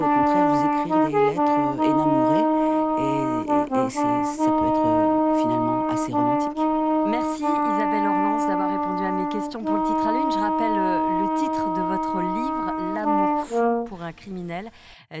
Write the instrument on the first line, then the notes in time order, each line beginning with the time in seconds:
saxophone
0.00 D4
0.87 D#4
1.10 G#4
1.32 D4
1.75 D#4
3.44 D4
3.68 C4
3.92 D4
4.35 D#4
6.09 D4
6.53 D#4
7.37 D4
9.59 D#4
13.01 D4
13.47 A#3